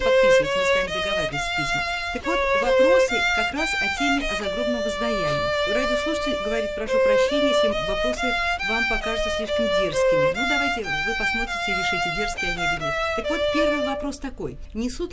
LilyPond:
\new Staff \with { instrumentName = "violin" } { \time 4/4 \tempo 4 = 136 c''4 cis''4 dis''4 f''4~ | f''4 cis''4 c''4 f''4 | g''4 f''8 dis''8 d''2~ | d''2.~ d''8 c''8~ |
c''8 d''4 dis''4 f''4 g''8~ | g''8 dis''4 d''4 c''4 f''8~ | f''8 g''4. f''2 | g''8 f''8 e''4 d''2 | }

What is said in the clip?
подписывайте, мы с вами договаривались письма. Так вот, вопросы как раз о теме о загробном воздаянии. Радиослушатель говорит, прошу прощения, если вопросы вам покажутся слишком дерзкими. Ну, давайте вы посмотрите и решите, дерзкие они или нет. Так вот, первый вопрос такой. Несут